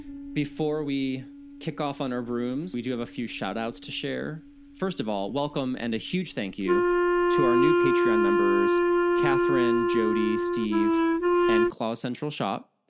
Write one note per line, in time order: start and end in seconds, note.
0.00 6.61 C#4
6.65 10.69 F4
10.69 11.19 E4
11.19 11.70 F4